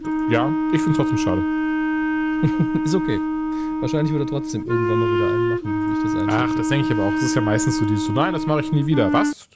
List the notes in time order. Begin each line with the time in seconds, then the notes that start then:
0.00 D#4
4.66 F4
5.61 D#4
8.89 D4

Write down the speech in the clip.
ja ich finde es trotzdem schade. ist okay. Wahrscheinlich wird er trotzdem irgendwann mal wieder einen machen, so wie ich das einschätze. Ach, das denke ich aber auch. Es ist ja meistens so dieses so, nein, das mache ich nie wieder. Was?